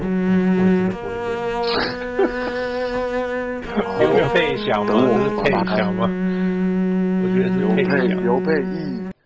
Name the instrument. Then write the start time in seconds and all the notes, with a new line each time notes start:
cello
0.00 F#3
0.90 A#3
1.80 B3
3.64 A#3
4.54 G#3
5.48 F#3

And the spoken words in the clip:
哦，我也真的不会念。刘佩祥吗？这是佩祥吗？我觉得是刘佩刘佩义。